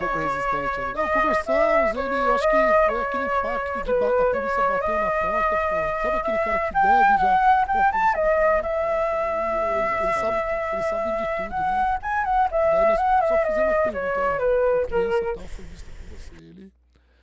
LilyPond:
\new Staff \with { instrumentName = "flute" } { \time 4/4 \tempo 4 = 125 cis''2 dis''4 e''4 | cis''4 dis''4 cis''2 | b'4 cis''4 dis''2~ | dis''4 e''4 g''4 fis''4 |
g''8 a''8 dis''4 e''2~ | e''1 | fis''4 gis''8 fis''8 e''4 fis''8 e''8 | dis''4 cis''4 b'4 ais'4 | }